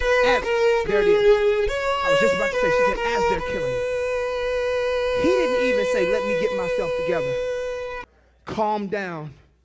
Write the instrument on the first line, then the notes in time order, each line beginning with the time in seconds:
violin
0.00 B4
0.43 A#4
0.86 G#4
1.68 C#5
2.52 B4
2.95 A#4
3.38 B4